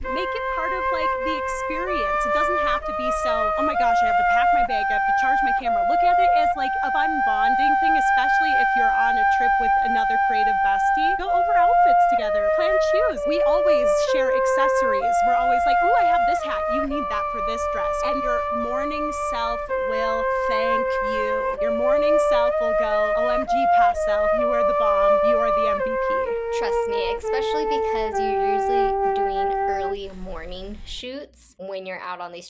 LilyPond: \new Staff \with { instrumentName = "flute" } { \time 4/4 \tempo 4 = 64 c''2 d''4 dis''4 | f''4 g''4 f''4 g''4~ | g''1 | f''4 dis''4 d''4 c''4 |
f''4. dis''8 d''2~ | d''4 c''2 d''4 | dis''4 f''8 dis''8 d''4. c''8 | ais'4 a'4 g'2 | }